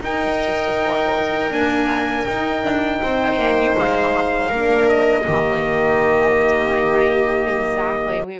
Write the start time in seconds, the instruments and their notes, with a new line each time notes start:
0.00 double bass D#4, horn D#4, viola A#4, trumpet G5
1.50 horn A#3, double bass D4, trumpet G#5
2.25 double bass D#4, horn D#4, trumpet G5
2.62 double bass D4
3.02 double bass C4, viola C5
3.38 double bass A#3
3.77 double bass G#3, trumpet F5
4.49 double bass A#3, horn D4, viola A#4
4.88 trumpet D#5
5.25 double bass D#3, horn A#3, viola G4